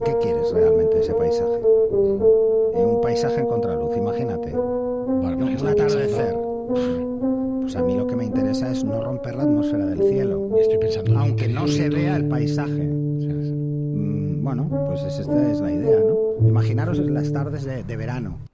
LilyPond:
\new Staff \with { instrumentName = "tuba" } { \time 4/4 \tempo 4 = 110 ais4 a4 ais4 a8 g8 | a4 ais2.~ | ais16 b4 c'4 gis4 ais8.~ | ais16 b4 c'4 b4 c'8.~ |
c'16 cis'4 d'4 g4 a8.~ | a16 a,4 d2~ d8.~ | d2. cis'4 | d'4 a4 a,4 d4 | }